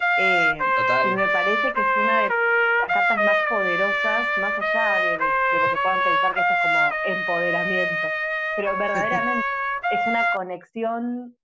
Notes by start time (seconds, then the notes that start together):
0.00 F5
0.59 C5
1.16 D5
1.75 C5
2.29 A#4
2.88 F5
3.17 D#5
3.45 D5
4.60 D#5
5.19 C5
5.74 C#5
6.35 F5
6.90 D#5
8.65 C#5
9.82 F5